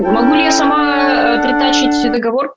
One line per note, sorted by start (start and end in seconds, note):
0.00 0.74 C#4
0.00 0.75 E4
0.00 2.17 A4
0.00 0.75 G5
0.74 2.17 D4
0.74 2.17 F#5